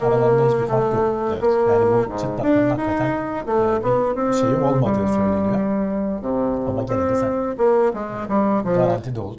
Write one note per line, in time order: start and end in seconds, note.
0.00 0.67 A#3
0.67 1.36 A3
1.40 2.08 A#3
2.08 2.42 G#2
2.42 2.76 D4
2.76 3.45 D#4
3.46 3.80 A3
3.82 4.14 B3
4.14 4.83 C4
4.83 6.21 G3
6.21 6.87 C3
6.87 7.55 C4
7.57 7.92 A#3
7.93 8.28 G#3
8.28 8.63 G3
8.64 8.98 F3